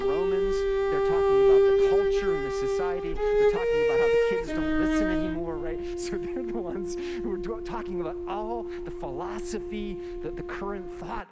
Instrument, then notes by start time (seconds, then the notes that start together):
viola
0.00 G4
3.15 G#4
3.55 A#4
4.47 D#4
5.36 F4